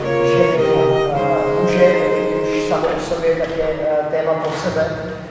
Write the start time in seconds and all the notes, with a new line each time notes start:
0.00 A#3 F4 A#4 C#5
0.57 D#3 G4 D#5
1.15 G#3 D#4 G#4 C5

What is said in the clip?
ženy a uh, muže, kteří už sami o sobě tak je uh, téma pro sebe.